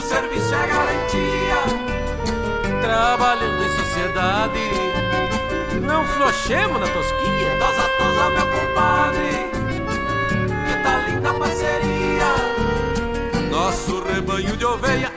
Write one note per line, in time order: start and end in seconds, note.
0.00 0.72 A#4
0.72 2.17 B4
2.17 2.69 A#4
2.69 2.87 B4
2.90 4.34 C#5
4.36 5.81 C5
5.82 6.50 C#5
6.50 9.75 C5
9.76 10.48 C#5
10.48 11.20 G#4
11.22 14.11 A#4